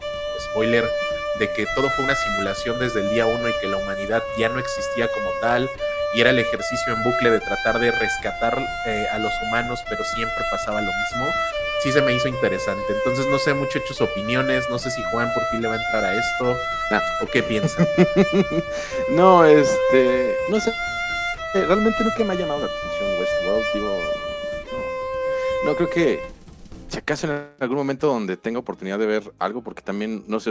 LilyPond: \new Staff \with { instrumentName = "violin" } { \time 4/4 \tempo 4 = 73 d''2 e''4 d''4~ | d''4 cis''2 d''4 | e''4 g''4 f''2 | e''4 f''8 e''8 d''4 c''4~ |
c''4 d''4 e''4 f''4 | e''4 d''2 c''4~ | c''4 f''4 e''4 d''4~ | d''2 c''2 | }